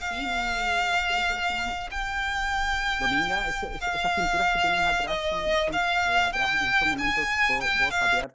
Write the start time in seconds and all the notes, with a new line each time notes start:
0.00 F5
1.91 G5
3.80 F5
5.06 D#5
5.72 F5
6.32 G5
6.98 G#5
7.60 G5
7.90 F5